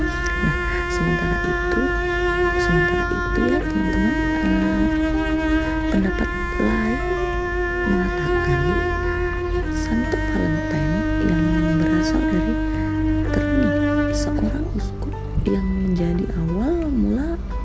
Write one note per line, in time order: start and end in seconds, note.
0.00 3.60 F4
3.62 6.02 D#4
6.03 9.63 F4
9.64 13.24 D#4
13.27 14.47 D4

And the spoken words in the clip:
Nah sementara itu sementara itu ya teman-teman uh, pendapat lain mengatakan Santo Valentine yang berasal dari Terni, seorang uskup yang menjadi awal mula